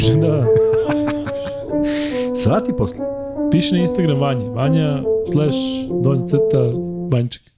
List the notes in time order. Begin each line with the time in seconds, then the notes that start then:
0.00 A2
0.43 A3
0.84 D4
1.24 C#4
1.69 D4
2.10 B3
2.98 C#4
3.35 D4
3.76 B3
4.63 C4
5.03 A3
5.27 F3
5.46 C4
5.88 F3
6.30 A3
6.72 F3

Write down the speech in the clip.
da, Srati posle. Piši na Instagram Vanja. Vanja slash donji crta Vanček.